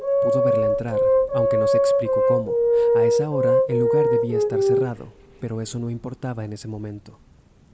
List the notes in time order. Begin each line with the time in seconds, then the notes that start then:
0.00 C#5
0.90 C5
1.28 C#5
2.04 C5
2.46 A#4
3.31 C5
3.68 A#4
4.29 G#4
4.49 G4